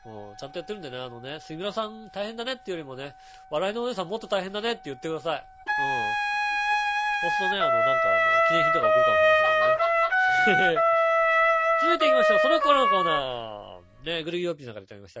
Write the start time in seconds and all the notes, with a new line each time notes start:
0.00 F#5
5.66 G#5
7.59 E5
8.82 D#5
9.78 E5
10.10 F#5
10.75 E5
12.00 D#5
12.61 C#5